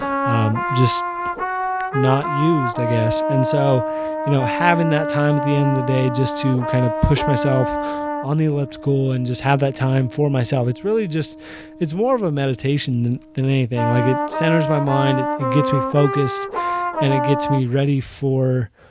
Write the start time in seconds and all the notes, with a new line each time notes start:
0.00 C#4
0.55 F4
1.39 F#4
1.92 G#4
2.22 F4
2.74 D#4
4.37 D4
6.61 D#4
7.18 D4
8.26 D#4
13.75 D4
14.31 D#4
14.87 D4
15.39 C4
15.95 G4
16.55 F4
16.94 D#4
17.07 D4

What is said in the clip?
um, just not used, I guess. And so, you know, having that time at the end of the day just to kind of push myself on the elliptical and just have that time for myself. It's really just it's more of a meditation than, than anything. Like it centers my mind, it, it gets me focused and it gets me ready for